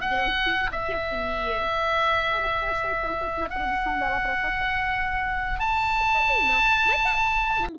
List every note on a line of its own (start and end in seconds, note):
0.00 0.70 F#5
0.71 3.49 E5
3.49 5.59 F#5
5.59 7.68 A5